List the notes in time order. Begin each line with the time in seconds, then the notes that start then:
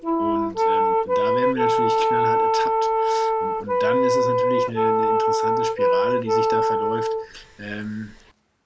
0.00 E4
0.54 A4
1.06 B4
1.55 A4
3.66 B4
4.73 A4
5.75 B4
6.24 A4